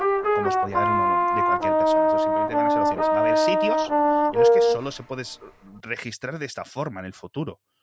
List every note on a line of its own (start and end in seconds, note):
0.00 0.23 G4
0.24 0.44 G#4
0.44 0.67 F#4
0.74 1.60 F4
1.60 2.51 D#4
2.51 2.96 D4
2.98 3.88 D#4
3.88 4.33 D4
4.33 4.78 A#3